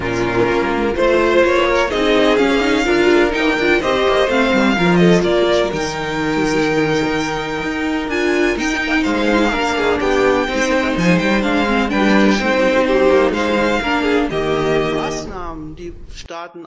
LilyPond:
<<
  \new Staff \with { instrumentName = "violin" } { \time 4/4 \tempo 4 = 126 ais'2 c''4 cis''4 | dis''4 f''2 g''4 | dis''4 f''4. dis''8 d''4 | g''1~ |
g''4 gis''4 g''4 f''4~ | f''4 g''2 gis''8 g''8 | f''4 g''2 c''4 | f''2 dis''2 | }
  \new Staff \with { instrumentName = "violin" } { \time 4/4 f'2 c''4. ais'8 | gis'2 ais'2 | c''2 ais'8 a'8 ais'4~ | ais'1~ |
ais'2. c''4 | ais'8 gis'8 g'4 c''2~ | c''4 b'4 c''4 g'4 | c''4 ais'8 gis'8 g'2 | }
  \new Staff \with { instrumentName = "viola" } { \time 4/4 cis'2 f'2 | dis'4 cis'8 dis'8 f'4 dis'8 f'8 | g'4 c'4 f'2 | dis'1~ |
dis'4 f'4 dis'2 | d'2 dis'2 | d'8 c'8 d'4 dis'2~ | dis'4 d'4 ais2 | }
  \new Staff \with { instrumentName = "cello" } { \time 4/4 ais,4 ais4 a4 ais4 | c'4 cis'4 d'4 dis'8 d'8 | c'8 ais8 a8 g8 f4 ais4 | dis1 |
dis'4 d'4 dis'4 gis4 | ais4 b4 c'4 f8 g8 | gis4 g4 c'4. ais8 | gis4 ais4 dis2 | }
>>